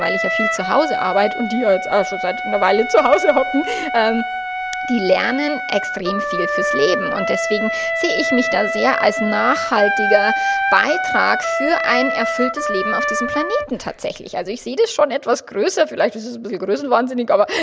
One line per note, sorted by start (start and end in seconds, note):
0.00 0.57 E5
0.58 6.01 F#5
6.04 7.16 D5
7.16 9.73 E5
9.75 10.87 G5
10.87 11.42 F#5
11.42 12.55 E5
12.55 13.70 D5